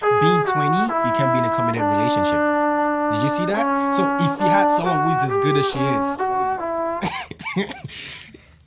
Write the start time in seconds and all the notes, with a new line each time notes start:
0.02 G#4
0.46 F#4
0.89 E4
1.76 D4
3.55 C#4
4.38 D4
4.84 F#4
5.29 G4
5.74 C#4
6.18 F#4
6.59 E4